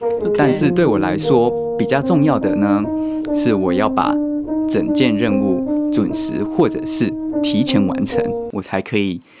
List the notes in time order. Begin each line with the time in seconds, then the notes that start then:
0.01 A#3
0.19 G#3
0.39 G3
0.60 F3
0.80 D#3
1.23 A#3
2.01 C4
2.41 D4
2.83 D#4
3.27 D4
3.65 C4
4.03 D4
4.47 D#4
4.86 D4
5.28 C4
5.66 D4
6.09 D#4
7.32 D4
7.66 C4
8.11 A#3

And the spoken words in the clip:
但是对我来说比较重要的呢，是我要把整件任务准时或者是提前完成，我才可以